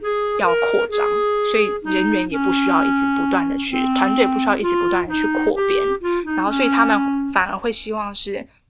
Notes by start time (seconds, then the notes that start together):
0.00 G#4
0.43 A#4
0.89 G#4
1.81 D#4
2.30 C#4
3.69 C4
4.60 F4
5.05 D#4
5.53 G4
6.00 F4
6.23 D#4
6.45 C#4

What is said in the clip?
要扩张，所以人员也不需要一直不断的去团队不需要一直不断的去扩编，然后所以他们反而会希望是